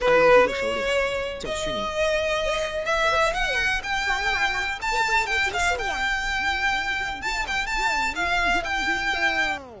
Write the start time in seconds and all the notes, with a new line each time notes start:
0.00 B4
0.47 C#5
1.45 D#5
2.85 E5
3.33 F#5
3.83 G5
4.81 A5
5.26 G5
5.53 F5
5.78 G5
7.21 A5
7.47 G5
7.66 A5
8.15 F5
8.64 G5